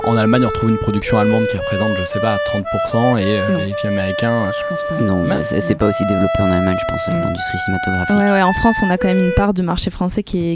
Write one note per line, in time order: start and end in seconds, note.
0.00 1.04 A4
1.05 1.58 B4
1.58 2.10 C#5
2.10 2.62 D5
2.63 2.89 E5
2.89 3.15 D5
3.18 3.69 C#5
3.69 5.79 D5
5.79 7.36 E5
7.36 8.41 F#5
8.42 8.95 A5
8.97 9.45 B4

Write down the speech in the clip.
en Allemagne, on retrouve une production allemande qui représente, je sais pas, 30% et euh, Non. les films américains. euh, Je pense pas. Non, Mais- bah, c'est c'est pas aussi développé en Allemagne, je pense, Mm. l'industrie cinématographique. Ouais, ouais, en France, on a quand même une part de marché français qui est,